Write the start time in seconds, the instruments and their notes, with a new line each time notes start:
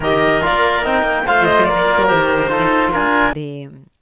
0.00 cello D#3, trombone G4, oboe A#4, clarinet D#5
0.41 cello A#3, trombone F4, clarinet D5
0.83 cello C4, trombone D#4, clarinet G5
1.02 cello A#3
1.26 cello A3, trombone F4, oboe C5, clarinet F5
1.44 clarinet D#5
1.64 cello A#3, oboe A#4, clarinet D5
2.07 cello D#3, trombone G4, clarinet C5
2.47 cello D#4, trombone F4, oboe A4
2.91 cello D4, oboe A#4, clarinet G#5